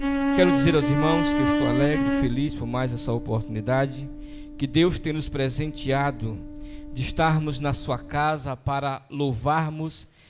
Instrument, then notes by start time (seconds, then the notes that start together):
viola
0.00 C#4
0.80 D4
1.91 C#4
2.27 D4